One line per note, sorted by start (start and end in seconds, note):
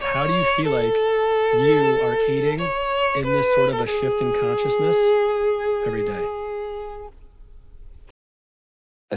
0.00 0.64 C#5
0.64 2.57 A4
2.58 3.22 C#5
3.23 3.71 B4
3.71 3.85 A4
3.85 7.08 G#4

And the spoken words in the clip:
how do you feel like you are aiding in this sort of a shift in consciousness every day? I